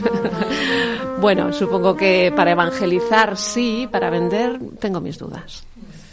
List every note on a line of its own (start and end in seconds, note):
0.00 0.31 A#3
0.31 0.63 A3
0.66 0.96 A#3
0.96 1.29 C4
1.32 1.63 D4
1.63 1.93 A#3
1.93 2.26 D#4
2.28 2.60 D4
2.60 2.92 C4
2.93 3.25 A#3
3.25 3.91 G#3
3.91 4.56 A#3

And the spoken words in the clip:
bueno, supongo que para evangelizar sí, para vender tengo mis dudas.